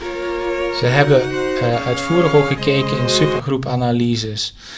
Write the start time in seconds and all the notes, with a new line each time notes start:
0.00 A#3 F4 A#4 C#5
0.84 D#4 F#4 F#5
1.30 C5
1.69 C#4 G#4 C#5 F5
2.56 G#3 C5 D#5
3.02 F#4